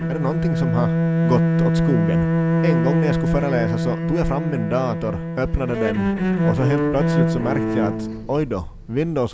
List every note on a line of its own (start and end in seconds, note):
0.00 5.73 E3
5.73 5.94 A3
5.96 6.16 G3
6.19 6.37 F#3
6.37 6.58 E3
6.58 6.97 D3
6.97 7.38 E3
7.40 8.22 A2